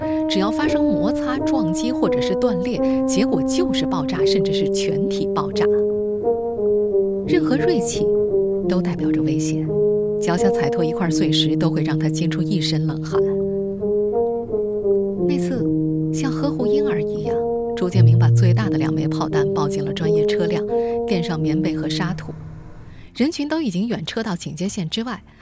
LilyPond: \new Staff \with { instrumentName = "tuba" } { \time 4/4 \tempo 4 = 87 dis'4 d'4 dis'4 b4 | c'2 g2 | gis4 ais8 gis8 g8 dis8 ais8 gis8 | g8 f8 dis4 gis4 ais4 |
dis2. g4 | gis8 ais8 gis8 g8 f8 dis4. | gis4 ais4 ais,4 dis4 | g4 gis4 ais4 dis4 | }